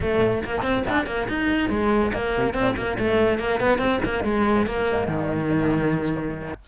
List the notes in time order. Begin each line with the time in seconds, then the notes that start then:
0.01 A3
0.44 A#3
0.62 C4
0.88 D4
1.06 A#3
1.28 D#4
1.69 G#3
2.13 A#3
2.54 C4
2.76 A#3
2.98 A3
3.38 A#3
3.60 B3
3.78 C4
4.04 A#3
4.24 G#3
4.66 A#3
5.07 D#3